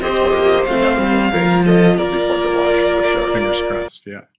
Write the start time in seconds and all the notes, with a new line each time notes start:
0.00 C4 G4 C5 D#5
0.33 A#3
0.65 A3 C4 F5
0.97 G3
1.32 F3 F4 A#4
1.65 A4 D#5
1.97 A#3 A#4 D5